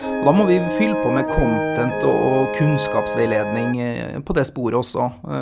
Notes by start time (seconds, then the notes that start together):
0.00 C4 D#4 G#4 G#5
0.33 C#4 A#4
0.64 D#4 C5
1.26 D#3 A#4 G5
1.87 G#3 C5 G#5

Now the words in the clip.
Og da må vi fylle på med content og, og kunnskapsveiledning på det sporet også.